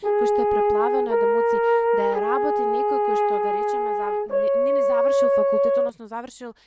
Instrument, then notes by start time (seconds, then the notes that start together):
horn
0.02 G#4
1.09 A#4
2.13 G#4
4.30 C#5